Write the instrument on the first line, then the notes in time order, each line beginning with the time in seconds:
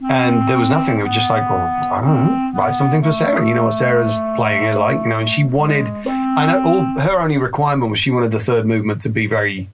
clarinet
0.00 C4
1.02 B3
2.02 C4
2.52 B3
3.00 A3
5.55 G#3
6.04 C4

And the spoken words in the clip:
and there was nothing they were just like well i don't know write something for sarah you know what sarah's playing is like you know and she wanted i know all her only requirement was she wanted the third movement to be very